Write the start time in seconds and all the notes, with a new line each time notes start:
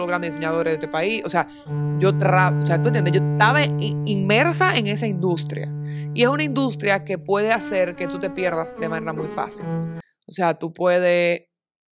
0.00 D4
1.66 D3
7.53 D4
7.95 C#4
8.36 B3
8.76 A3
9.20 G#3
9.61 E3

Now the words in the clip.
los grandes diseñadores de este país. O sea, yo tra o sea, tú entiendes, yo estaba inmersa en esa industria. Y es una industria que puede hacer que tú te pierdas de manera muy fácil. O sea, tú puedes,